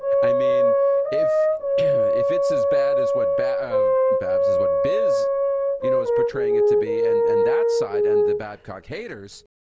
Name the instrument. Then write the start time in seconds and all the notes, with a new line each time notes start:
horn
0.00 C#5
1.05 D#5
1.60 C#5
3.69 C5
4.21 C#5
5.80 C5
6.04 A#4
6.33 G#4
6.85 A#4
7.89 G#4